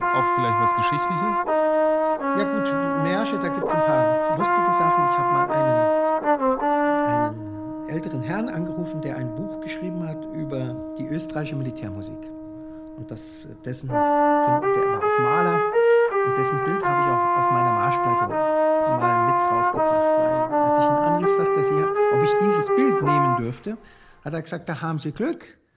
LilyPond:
\new Staff \with { instrumentName = "trombone" } { \time 4/4 \tempo 4 = 82 f'2 dis'4 cis'4~ | cis'4 dis'4 f'4. dis'8~ | dis'8 d'16 c'16 d'4 dis'2~ | dis'1~ |
dis'2. d'4 | g'8 gis'4 ais'8 g'4 f'4~ | f'4 dis'4 f'4 dis'4 | d'4 g'4 gis'4 g'8 f'8 | }